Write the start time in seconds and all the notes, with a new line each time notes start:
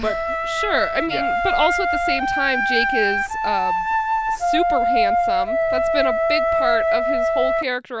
0.04 E5
1.09 F5
2.18 G5
3.28 A5
4.39 F5
5.45 E5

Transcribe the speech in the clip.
but sure. I mean, Yeah. but also at the same time, Jake is, um, super handsome. That's been a big part of his whole character